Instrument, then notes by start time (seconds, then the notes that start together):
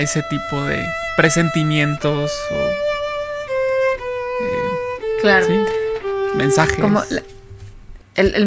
violin
0.00 E5
2.00 D5
3.47 C5
3.99 B4
5.01 A4
6.01 G4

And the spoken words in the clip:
ese tipo de presentimientos o eh, claro. mensajes. Como el,